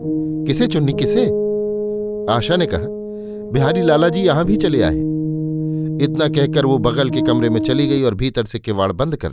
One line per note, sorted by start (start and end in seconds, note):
0.00 0.88 D#3
0.91 3.54 G#3
3.54 4.42 A#3
4.44 7.09 D#3
7.09 7.97 D#4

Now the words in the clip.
किसे चुन्नी, किसे? आशा ने कहा, बिहारी लाला जी यहाँ भी चले आए हैं। इतना कहकर वो बगल के कमरे में चली गई और भीतर से किवाड़ बंद कर